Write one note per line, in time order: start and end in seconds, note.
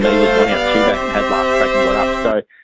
0.00 0.49 A3
0.00 0.47 A4
0.00 0.47 C5
0.00 0.92 F5
0.47 0.95 B3
0.47 2.32 G4
0.47 0.94 D5
0.92 2.32 C4
0.92 2.32 C5
0.92 2.32 E5